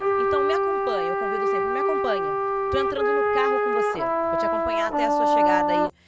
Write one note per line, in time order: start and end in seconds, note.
0.00 2.95 G4
2.96 3.94 G#4
3.97 4.91 E4
4.91 5.89 D4